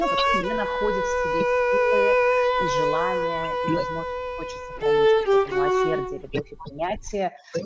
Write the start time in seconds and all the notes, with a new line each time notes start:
0.00 C#5
0.44 B4
4.80 A4
5.25 G4
5.50 F#4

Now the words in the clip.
который не находит в себе силы и желания, и, возможно, хочет сохранить какое-то милосердие, любовь и принятие,